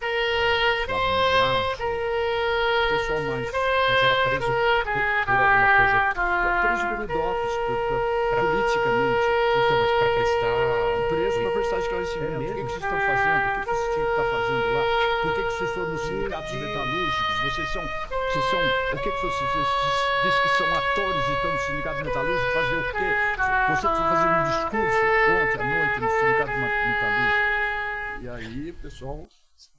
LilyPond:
\new Staff \with { instrumentName = "oboe" } { \time 4/4 \tempo 4 = 68 ais'4 c''4 ais'2 | c''4 ais'8 gis'8 g'4 f'4 | ais'1~ | ais'2~ ais'8 g'4 ais'8~ |
ais'2~ ais'8 dis''4.~ | dis''8 c''4 cis''2~ cis''8~ | cis''4 b'4 gis'8 fis'8 e'4 | a'4 gis'8 a'8 gis'2 | }